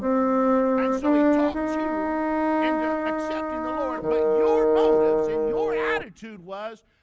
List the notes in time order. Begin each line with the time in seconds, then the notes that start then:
0.00 C4
1.02 D4
1.53 D#4
4.01 D#3